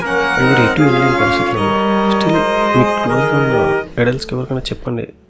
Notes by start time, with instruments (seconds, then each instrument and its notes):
0.00 cello A#3, saxophone C#4, trumpet A#4, violin F#5
0.38 cello C4, saxophone D#4
0.76 cello C#4, saxophone F4, trumpet G#4, violin F5
1.17 trumpet C#5
1.56 cello G3, saxophone A#4, violin D#5
2.33 cello G#3, trumpet C5
2.71 saxophone G#4
3.09 cello D#3, trumpet A#4
3.47 saxophone G4